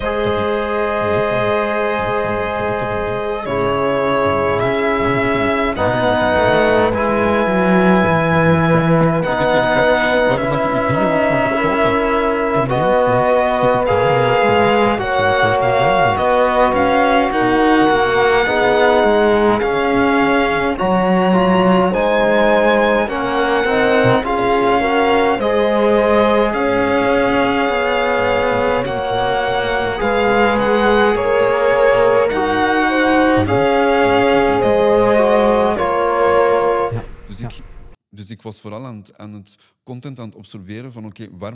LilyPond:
<<
  \new Staff \with { instrumentName = "violin" } { \time 4/4 \tempo 4 = 52 dis''2. cis''4 | e''4 fis''4 gis''2 | fis''4 e''2 dis''4 | f''4 fis''8 f''8 dis''8 f''8 fis''4~ |
fis''4 f''4 ais''4 gis''4 | fis''4 f''4 dis''4 f''4~ | f''4 fis''4 f''8 fis''8 cis''4 | fis''4 f''4 dis''4 cis''4 | }
  \new Staff \with { instrumentName = "horn" } { \time 4/4 c''2. gis'4~ | gis'4 b'2.~ | b'2 ais'4 b'4~ | b'4 cis''4 b'4 ais'4 |
gis'2 cis''4 c''4 | ais'4 gis'8 ais'8 c''4 cis''4~ | cis''2 b'4 ais'4~ | ais'8 c''8 cis''4 c''4 ais'4 | }
  \new Staff \with { instrumentName = "trombone" } { \time 4/4 gis'2. e'4~ | e'4 dis'4 e'2 | dis'4 e'8 dis'8 e'4 fis'4 | gis'4 fis'2. |
dis'4 cis'4 fis'8 f'8 dis'4 | cis'8 dis'8 f'8 fis'8 gis'2~ | gis'4 fis'4 gis'2 | fis'4 gis'4. fis'8 f'4 | }
  \new Staff \with { instrumentName = "cello" } { \time 4/4 gis2. cis4 | cis'4 b8 a8 gis8 fis8 e4 | b4 cis'2 b4 | ais8 gis8 ais4 b8 cis'8 dis'8 ais8 |
b8 gis8 cis'4 fis4 gis4 | ais8 c'8 cis'4 gis4 cis'4 | b4 ais4 gis4 ais4 | dis'4 cis'4 gis4 ais4 | }
>>